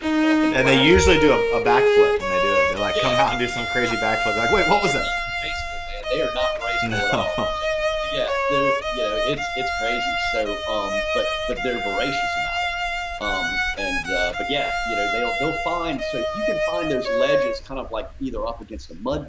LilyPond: \new Staff \with { instrumentName = "violin" } { \time 4/4 \tempo 4 = 109 dis'4 ais'2 gis'4 | cis''4 dis''4 f''2~ | f''2. dis''4 | f''8 fis''8 dis''2 cis''4 |
dis''4 f''2 dis''4~ | dis''4 f''2. | fis''4 gis''8 fis''8 f''2~ | f''4 dis''2 cis''4 | }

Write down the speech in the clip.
and they usually do a, a, backflip when they do it. They're like yeah. come out and do some crazy backflip. Like, wait, what was that? Graceful, man. They are not graceful no. at all. Yeah, they're you know it's it's crazy. So, um, but but they're voracious about it. Um, and uh, but yeah, you know they'll they'll find. So if you can find those ledges, kind of like either up against a mud